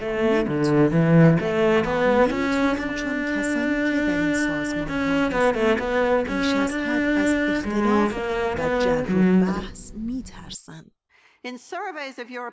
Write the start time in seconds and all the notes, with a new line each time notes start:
0.00 A3
0.47 D3
0.91 E3
1.40 A3
1.84 B3
2.30 C#4
2.77 D4
4.88 C#4
5.31 B3
5.54 A3
5.78 B3
6.28 C#4
6.70 D4
7.64 G#3
8.11 A#3
8.57 B3
9.08 F#3